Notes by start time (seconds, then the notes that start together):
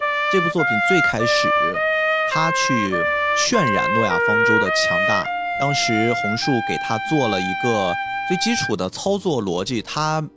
0.00 D5
0.58 F5
1.18 D5
1.73 D#5
2.31 C5
2.91 D5
3.53 C5
4.09 A#4
4.65 D#5
5.23 F5
6.41 G5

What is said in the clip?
这部作品最开始他去渲染诺亚方舟的强大。当时红树给他做了一个最基础的操作逻辑，他